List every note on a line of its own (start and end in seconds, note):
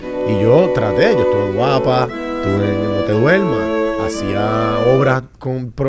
0.00 1.03 B2
0.00 1.56 D4
0.00 2.10 F#4
0.00 2.08 B4
1.08 1.56 B3
1.56 2.08 A3
1.56 2.07 C#4
2.07 3.10 G#3
2.07 3.11 B3
2.07 5.17 E4
2.07 2.59 E5
2.61 3.11 D5
3.10 4.13 A3
3.10 4.16 A3
3.10 4.12 C#5
4.12 5.16 G#3
4.12 5.17 B3
4.12 5.16 D5